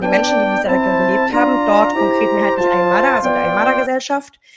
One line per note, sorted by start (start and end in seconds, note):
0.00 0.65 B3
0.00 0.64 D4
0.00 0.65 D5
0.00 0.66 G5
0.64 1.30 C4
0.64 1.29 E4
0.64 1.29 C5
0.64 1.32 A5
1.30 1.93 D4
1.30 1.95 F4
1.30 1.95 D5
1.30 2.57 A#5
1.93 2.58 E4
1.93 2.59 G4
1.93 3.23 C5
2.57 3.22 F4
2.57 3.87 F4
2.57 3.22 A5
3.22 3.86 B3
3.22 3.87 D5
3.22 3.87 G5